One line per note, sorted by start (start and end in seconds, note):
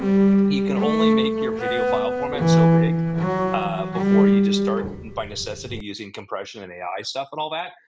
0.00 0.80 G3
0.80 1.59 A3
1.59 2.39 B3
2.40 3.20 E3
3.20 3.98 F#3
3.98 4.78 G3